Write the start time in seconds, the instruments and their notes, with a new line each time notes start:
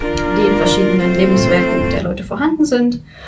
0.00 cello A#3, viola D4, violin F4 A#4
0.98 cello A3, viola C4, violin C5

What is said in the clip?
die in verschiedenen Lebenswelten der Leute vorhanden sind.